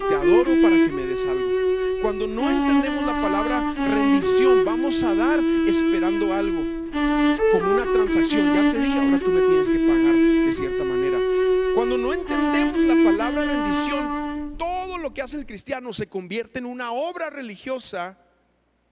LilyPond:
\new Staff \with { instrumentName = "viola" } { \time 4/4 \tempo 4 = 132 g'8 f'8 e'4 fis'2~ | fis'4~ fis'16 cis'4 d'4.~ d'16~ | d'16 cis'4 fis'4 e'4.~ e'16~ | e'2.~ e'16 d'8.~ |
d'16 a'8 g'8 fis'8 e'8 d'4 cis'8.~ | cis'16 fis'4 e'2 fis'8.~ | fis'2. d'4 | e'4 d'2. | }